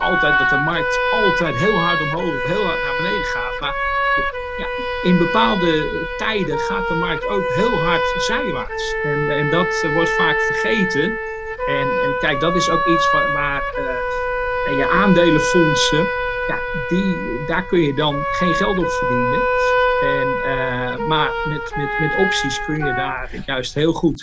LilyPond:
\new Staff \with { instrumentName = "oboe" } { \time 4/4 \tempo 4 = 83 fis'4 b'4 cis''4 b'4~ | b'4 cis''4 b'2~ | b'4 ais'4 b'2 | a'1 |
b'4 cis''2 b'4~ | b'1~ | b'4 cis''4 b'2~ | b'4 ais'4 gis'4. fis'8 | }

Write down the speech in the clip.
altijd dat de markt altijd heel hard omhoog of heel hard naar beneden gaat. Maar ja, in bepaalde tijden gaat de markt ook heel hard zijwaarts. En, en dat wordt vaak vergeten. En, en kijk, dat is ook iets waar, uh, je aandelenfondsen, ja, die, daar kun je dan geen geld op verdienen. En, uh, maar met, met, met opties kun je daar juist heel goed